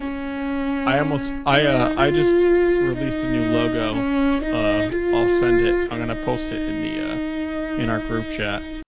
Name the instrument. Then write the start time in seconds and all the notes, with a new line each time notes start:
viola
0.00 C#4
1.52 D#4
1.97 F4
2.94 D#4
3.92 C#4
4.41 D#4
4.91 F4
5.91 D#4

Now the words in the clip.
to do that. I almost I uh I just released a new logo. Uh, I'll send it. I'm gonna post it in the uh in our group chat.